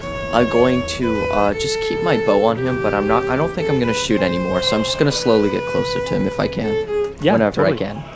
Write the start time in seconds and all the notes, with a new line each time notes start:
0.00 C#5
1.00 B4
1.53 A4
2.55 G4
3.58 A4
3.82 B4
4.09 C5
5.08 B4
6.62 A4
6.87 G#4